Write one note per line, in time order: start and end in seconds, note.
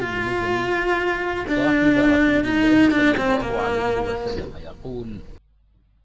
0.00 1.45 F4
1.48 2.44 D4
2.44 2.91 D#4
2.91 3.15 D4
3.17 3.40 C4
3.40 4.37 A#3